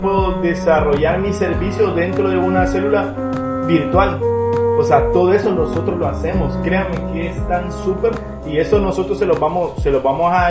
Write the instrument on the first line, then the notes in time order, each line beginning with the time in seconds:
bassoon
0.00 F#3
1.02 G#3
2.05 C#4
3.13 C4
4.18 A#3
5.23 G#3
6.28 F#3
7.33 G#3
8.38 C#3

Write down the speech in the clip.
puedo desarrollar mi servicio dentro de una célula virtual? O sea, todo eso nosotros lo hacemos. Créanme que es tan súper y eso nosotros se lo vamos, se vamos a